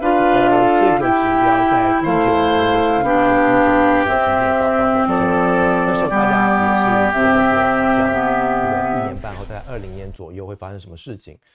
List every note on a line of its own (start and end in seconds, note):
0.00 0.99 D4
0.00 1.00 F4
0.00 0.51 B4
0.00 1.02 F5
0.51 1.00 A4
0.99 2.01 E4
0.99 3.04 E4
0.99 2.01 G4
0.99 2.04 G5
2.03 3.02 A3
2.03 3.04 C5
2.03 4.04 F5
3.02 4.04 B3
3.02 4.07 D4
3.02 5.08 G4
4.04 6.10 C4
4.04 5.07 C4
4.04 5.06 E5
5.07 6.09 F3
5.07 6.09 A4
5.07 7.11 D5
6.09 7.11 G3
6.09 7.13 B3
6.09 9.14 G4
7.11 9.16 C3
7.11 8.11 C4
7.11 9.14 E5
8.11 9.13 B3